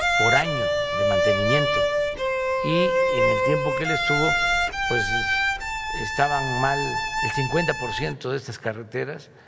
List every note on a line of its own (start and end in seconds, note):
0.00 0.43 F5
0.43 2.15 D5
2.17 3.84 C5
3.84 4.69 F5
4.72 5.58 G5
5.60 8.13 A5